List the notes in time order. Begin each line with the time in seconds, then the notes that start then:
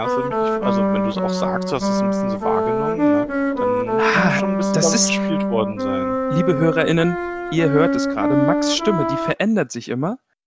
0.02 B3
0.30 A3
0.60 G3
1.14 F#3
1.80 G3
2.40 A3
2.96 D4
3.27 C#4
3.55 B3
3.85 A3
4.13 G3
5.75 C4
6.97 F4
7.56 C#4
8.18 D4
8.78 E4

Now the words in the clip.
Das würde mich nicht, also wenn du es auch sagst, du hast das ein bisschen so wahrgenommen, ne? Dann Ah, kann schon ein bisschen das ist- gespielt worden sein. liebe HörerInnen, ihr hört es gerade, Max Stimme, die verändert sich immer,